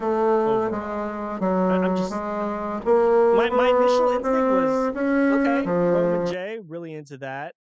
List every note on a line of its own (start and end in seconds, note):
0.00 0.70 A3
0.70 1.40 G#3
1.40 2.09 F#3
2.09 2.80 G#3
2.85 3.49 A#3
3.49 4.19 B3
4.22 4.93 C4
4.93 5.64 C#4
5.64 6.33 F3